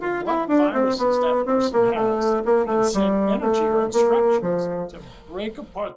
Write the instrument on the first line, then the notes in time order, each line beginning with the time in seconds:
bassoon
0.00 F4
0.25 E4
0.47 D4
0.72 C4
0.97 B3
1.45 C4
1.72 A#3
1.94 A3
2.45 A#3
2.65 A3
2.94 G3
3.40 A3
3.93 A#3
4.41 F3